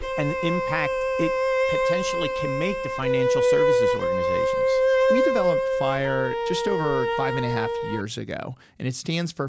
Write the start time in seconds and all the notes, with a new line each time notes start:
0.01 C5
3.02 B4
3.99 C5
6.02 A#4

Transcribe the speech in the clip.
and the impact it potentially can make to financial services organizations? We developed FIRE just over five and a half years ago, and it stands for